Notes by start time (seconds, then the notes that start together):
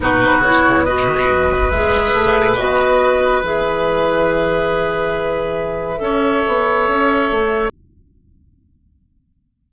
0.00 B3 D#4 F#4 B4
0.42 E4 C#5
0.84 F#4 B4 D#5
1.69 G#3 G#4 E5
2.13 A3
2.56 B3 F#4 D#5
3.42 E3 G#4 E5
5.97 C#4 A4 C#5
6.46 B3
6.88 C#4
7.31 A3